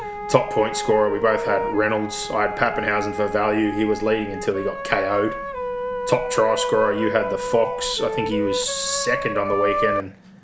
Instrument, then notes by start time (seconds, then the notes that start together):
flute
0.00 G#4
1.05 A#4
1.73 G#4
4.52 C#5
5.54 B4
7.97 A4
8.29 B4
8.66 C#5
9.34 D5